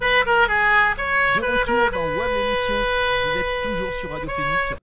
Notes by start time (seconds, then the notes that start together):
0.01 B4
0.26 A#4
0.48 G#4
0.97 C#5
1.41 B4
1.67 A#4
1.92 B4
4.27 C#5